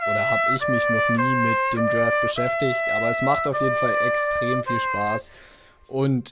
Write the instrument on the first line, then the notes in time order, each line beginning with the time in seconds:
trumpet
0.00 E5
0.60 D5
1.17 C5
1.76 D5
2.36 E5
3.52 D5
4.65 C5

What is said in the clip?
oder habe ich mich noch nie mit dem Draft beschäftigt. Aber es macht auf jeden Fall extrem viel Spaß und